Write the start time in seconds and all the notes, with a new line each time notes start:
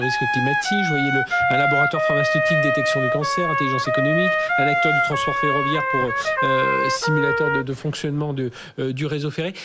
0.00 G#5
0.64 F#5
1.30 F5
1.93 D#5
3.21 C#5
3.85 D#5
4.48 F5
5.11 C#5
5.74 C5
6.07 C#5
6.24 D#5
6.36 C5
7.02 A#4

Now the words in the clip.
risque climatique. Je voyais le, un laboratoire pharmaceutique, détection du cancer, intelligence économique, un acteur du transport ferroviaire pour simulateur de, de fonctionnement de, du réseau ferré.